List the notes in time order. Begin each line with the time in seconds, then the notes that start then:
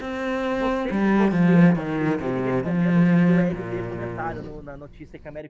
0.00 C4
0.90 G3
1.32 F3
1.75 D#3
2.20 C3
2.64 F3
3.52 A#2